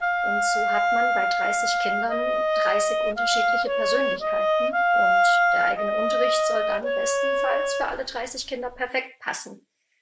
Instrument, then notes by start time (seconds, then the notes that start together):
clarinet
0.00 F5
2.08 D#5
3.15 F5
3.65 C#5
4.19 D#5
4.71 F5
5.75 D#5
6.83 C#5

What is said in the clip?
Und so hat man bei 30 Kindern 30 unterschiedliche Persönlichkeiten. Und der eigene Unterricht soll dann bestenfalls für alle 30 Kinder perfekt passen.